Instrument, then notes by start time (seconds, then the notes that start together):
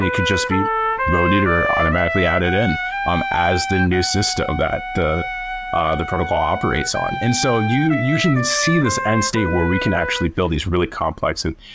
trumpet
0.00 B4
0.50 A4
0.98 C5
1.45 D5
1.92 E5
2.43 F#5
2.91 G5
3.91 F#5
6.93 G5
7.89 E5
8.34 D5
8.84 C5
9.33 B4